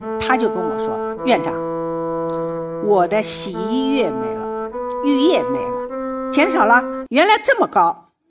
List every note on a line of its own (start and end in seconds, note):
0.01 1.16 A3
1.16 3.51 E3
3.52 4.70 A3
4.71 5.88 B3
5.88 7.06 C4